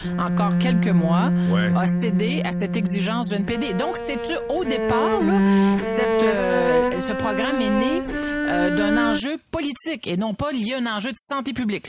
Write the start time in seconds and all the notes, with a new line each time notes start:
0.03 F3
3.47 A#3
4.64 A3
5.20 G3
5.81 A3
6.35 B3
6.92 C4
8.11 D4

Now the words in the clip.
encore quelques mois, a cédé à cette exigence du NPD. Donc, c'est au départ, là, cette, euh, ce programme est né euh, d'un enjeu politique et non pas lié à un enjeu de santé publique.